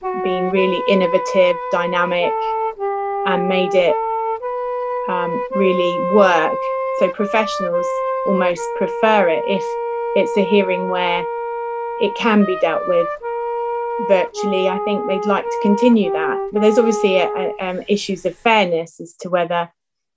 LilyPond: \new Staff \with { instrumentName = "saxophone" } { \time 4/4 \tempo 4 = 109 fis'4 b'2. | a'4 g'2 a'4 | b'2 c''2~ | c''4 d''4 c''4. ais'8~ |
ais'1~ | ais'2~ ais'8 dis''8 d''4 | ais'2 gis'2 | ais'4 g'4 gis'2 | }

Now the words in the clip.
been really innovative, dynamic, and made it um, really work. So professionals almost prefer it if it's a hearing where it can be dealt with virtually. I think they'd like to continue that, but there's obviously a, a, um, issues of fairness as to whether